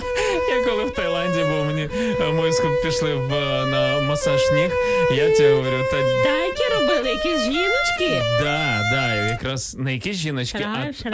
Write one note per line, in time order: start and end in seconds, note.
0.00 0.93 B4
0.93 1.87 C#5
1.89 3.29 B4
3.29 4.21 D5
4.21 4.68 C5
4.68 5.15 B4
5.15 5.62 A4
5.62 6.55 C5
6.55 7.02 D5
7.03 7.50 D#5
7.53 7.97 F5
7.97 8.20 D#5
8.20 8.44 D5
8.44 9.37 F5